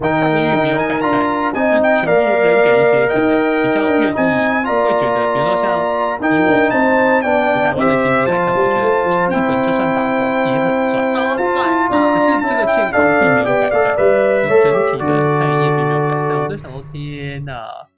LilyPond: <<
  \new Staff \with { instrumentName = "trumpet" } { \time 4/4 \tempo 4 = 116 g''4. gis''8 ais''4 gis''8 g''8 | f''2 g''2 | gis''4 ais''2. | g''4 a''4 g''4 e''4 |
a''2 g''2~ | g''2 a''4 ais''4 | a''8 g''8 f''4 g''8 f''8 e''4~ | e''4 d''2. | }
  \new Staff \with { instrumentName = "horn" } { \time 4/4 ais'2. dis''4 | d''2 dis''2~ | dis''4 d''2. | ais'4 c''4 d''4 c''4~ |
c''1~ | c''2. d''4 | e''4 d''2. | cis''4 a'2. | }
  \new Staff \with { instrumentName = "trombone" } { \time 4/4 dis'2 f'4 dis'4 | ais'1 | dis'4 f'2. | dis'2 d'4 g'4 |
f'2 e'2~ | e'2 f'2 | e'4 a'4 g'8 a'8 b'4 | a'8 g'8 fis'2. | }
  \new Staff \with { instrumentName = "tuba" } { \time 4/4 dis4 dis'4 d'4 c'4 | ais2 dis'4. d'8 | c'4 ais2. | dis'8 d'8 c'4 b4 c'4 |
f8 g8 a8 f8 c'2~ | c'2 f'8 e'8 d'4 | cis'4 d'8 c'8 b8 a8 g4 | a4 d2. | }
>>